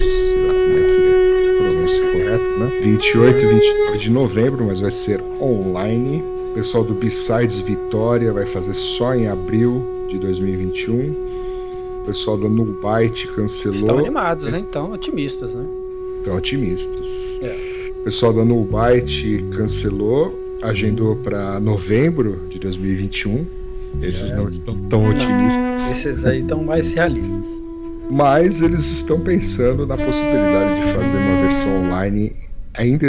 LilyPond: \new Staff \with { instrumentName = "viola" } { \time 4/4 \tempo 4 = 60 fis'2. gis'4 | fis'1~ | fis'1~ | fis'1~ |
fis'1~ | fis'1~ | fis'4 b4 e'2~ | e'2 d'4 cis'4 | }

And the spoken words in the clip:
sei lá como é que é a pronúncia correta, né? 28 e 29 de novembro, mas vai ser online. O pessoal do B-Sides Vitória vai fazer só em abril de 2021. O pessoal da Nubyte cancelou. Estão animados, né? mas Então, otimistas, né? Estão otimistas. É. O pessoal da Nubyte cancelou, agendou para novembro de 2021. Esses não estão tão otimistas. Esses aí estão mais realistas. Mas eles estão pensando na possibilidade de fazer uma versão online ainda